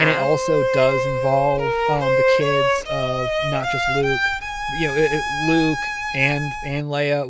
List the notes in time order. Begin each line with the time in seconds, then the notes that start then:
0.00 C5
1.58 A#4
2.00 C5
2.41 C#5
2.85 D#5
3.63 F5
4.02 G5
4.40 G#5